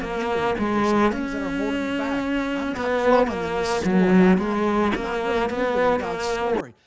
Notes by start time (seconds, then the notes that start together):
0.00 A#3
0.59 G#3
1.12 C#4
2.76 B3
3.26 A#3
3.84 F#3
4.37 G#3
4.95 A#3
5.49 B3
6.00 A#3